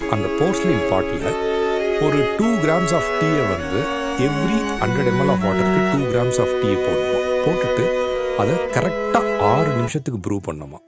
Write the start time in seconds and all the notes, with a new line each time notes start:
0.00 C#4 E4 G#4 C#5
1.19 F#4 A4 D#5
1.79 G#4
2.40 G#4 C#5 E5
2.98 B3
3.58 A#3 C#4 F#5
4.19 G#3
4.78 F#3 F#4 B4
5.40 A#4 E5
5.96 B3 B4 D#5
8.11 A#3
8.69 G#3 G#4 E5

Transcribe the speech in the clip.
அந்த போர்ஸ்லின் பாட்டில் ஒரு டூ கிராம்ஸ் ஆஃப் டீயை வந்து எவ்ரி ஹண்ட்ரட் எம்எல் ஆஃப் வாட்டருக்கு டூ கிராம்ஸ் ஆஃப் டீயை போடணுமா? போட்டுட்டு அதை கரெக்டாக ஆறு நிமிஷத்துக்கு ப்ரூவ் பண்ணணுமா?